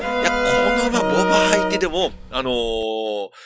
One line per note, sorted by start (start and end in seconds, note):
0.00 0.91 G#3
0.00 0.93 B3
0.00 0.91 B4
0.00 0.90 F5
0.91 1.81 F#3
0.91 1.83 D#4
0.91 1.82 A#4
0.91 1.80 D#5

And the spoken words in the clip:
いや、この馬、ボバ相手でも、あのー